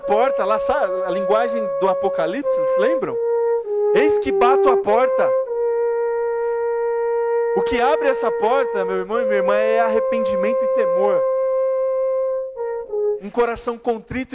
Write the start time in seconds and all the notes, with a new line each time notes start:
0.00 C#5
2.42 C5
3.04 A#4
3.64 G#4
4.23 G4
4.87 C5
5.46 A#4
9.13 C5
12.56 A#4
12.89 G#4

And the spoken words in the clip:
porta, lá sabe a linguagem do Apocalipse, vocês lembram? Eis que bato a porta. O que abre essa porta, meu irmão e minha irmã, é arrependimento e temor. Um coração contrito